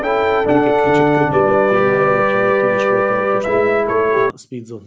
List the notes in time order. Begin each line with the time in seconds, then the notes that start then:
0.00 C#4 E4 A4 G5
0.44 D4 F#5
0.86 D3
1.30 G3 B4 D5
1.73 G4
3.42 G#3 E4 E5
3.86 A3 A4 C#5
4.12 G4